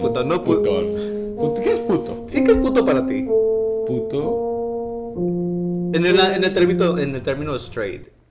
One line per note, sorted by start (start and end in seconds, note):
0.00 0.44 A#3
0.44 1.37 G#3
1.37 2.31 A#3
2.34 3.26 C4
3.26 4.20 A3
4.21 5.14 A#3
5.16 6.07 F3
6.07 6.54 G3
6.58 7.04 F3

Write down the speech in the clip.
Putón, no pu- Putón. ¿Qué es puto? Sí que es puto para ti. Puto. En el, en el término, en el término straight.